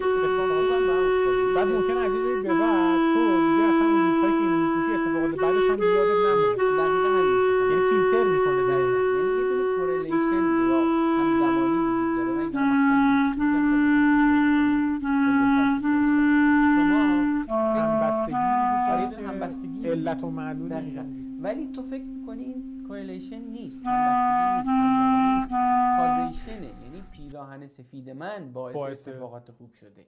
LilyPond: \new Staff \with { instrumentName = "clarinet" } { \time 4/4 \tempo 4 = 73 fis'2. e'4~ | e'2~ e'8 fis'8 gis'4 | fis'1~ | fis'16 e'2. cis'8.~ |
cis'16 d'2 cis'4 d'8.~ | d'4~ d'16 a4 b4 c'8.~ | c'1~ | c'4 b4 c'4 b4 | }